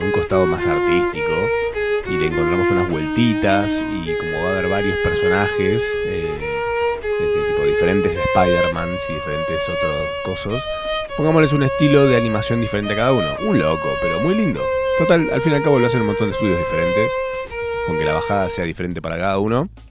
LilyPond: \new Staff \with { instrumentName = "violin" } { \time 4/4 \tempo 4 = 103 gis'8 fis'8 f'4 ais'4 gis'8 fis'8 | f'4 dis'2 gis'4~ | gis'2. ais'4 | gis'2 c''4 cis''4~ |
cis''2 dis''4 cis''4~ | cis''2 dis''4 cis''4~ | cis''4 c''4 ais'2 | c''2 ais'2 | }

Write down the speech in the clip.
un costado más artístico? Y le encontramos unas vueltitas y como va a haber varios personajes, eh, de, de tipo diferentes Spider-Mans y diferentes otros cosos, pongámosles un estilo de animación diferente a cada uno. Un loco, pero muy lindo. Total, al fin y al cabo lo hacen un montón de estudios diferentes, con que la bajada sea diferente para cada uno.